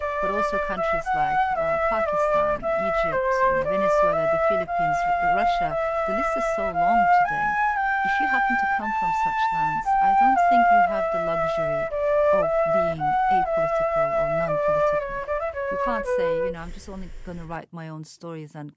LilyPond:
\new Staff \with { instrumentName = "flute" } { \time 4/4 \tempo 4 = 116 d''4. e''8 fis''4 e''4 | d''4 e''4 c''4 d''4 | e''4 f''2 e''4~ | e''4 f''4 gis''4 g''4~ |
g''4 a''2 g''4 | f''4 e''2 d''4 | e''4 fis''4 e''2 | d''4 cis''8 d''16 e''16 cis''4 b'4 | }